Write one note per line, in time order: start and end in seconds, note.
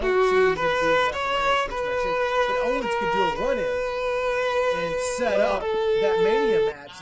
0.02 0.56 F#4
0.56 1.12 B4
1.12 1.68 C#5
1.70 2.81 B4
2.81 3.35 A#4
3.35 5.59 B4
5.60 6.72 A4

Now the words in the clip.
don't see him beating Nakamura his first match in. But Owens could do a run in and set Well- up that Mania match.